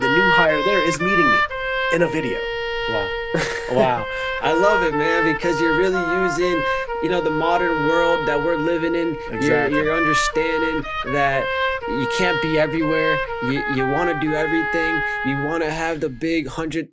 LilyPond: \new Staff \with { instrumentName = "oboe" } { \time 4/4 \tempo 4 = 122 ais'4 c''4 d''4 c''4 | ais'1 | c''4 ais'4 a'4 ais'4 | f'4 c''4 ais'2~ |
ais'2. a'8. c''16 | d''4 ais'4 dis''8 cis''8 c''4 | ais'2 c''4 ais'8 gis'8 | g'4 gis'2. | }